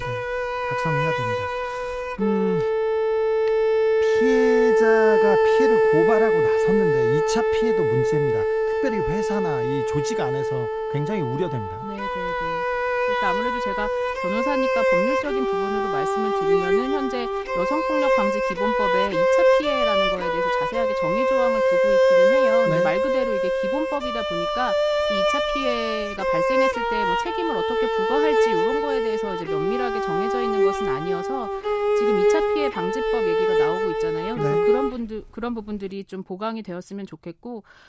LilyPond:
\new Staff \with { instrumentName = "violin" } { \time 4/4 \tempo 4 = 55 b'2 a'2~ | a'1~ | a'2. b'4~ | b'4 c''4 g'2 |
c''4 b'8 c''8 d''8 b'8 c''4~ | c''2 d''2 | c''8 ais'8 a'2 g'4~ | g'4 gis'4 a'4. gis'8 | }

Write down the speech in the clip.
네. 각성해야 됩니다. 음, 피해자가 피해를 고발하고 나섰는데 2차 피해도 문제입니다. 특별히 회사나 이 조직 안에서 굉장히 우려됩니다. 네, 네, 네. 일단 아무래도 제가 변호사니까 법률적인 부분으로 말씀을 드리면은 현재 여성폭력 방지 기본법에 2차 피해라는 거에 대해서 자세하게 정의 조항을 두고 있기는 해요. 근데 네. 말 그대로 이게 기본법이다 보니까 이 2차 피해가 발생했을 때 뭐 책임을 어떻게 부과할지 이런 거에 대해서 이제 면밀하게 정해져 있는 것은 아니어서 지금 2차 피해 방지법 얘기가 나오고 있잖아요. 그래서 네. 그런 분들 그런 부분들이 좀 보강이 되었으면 좋겠고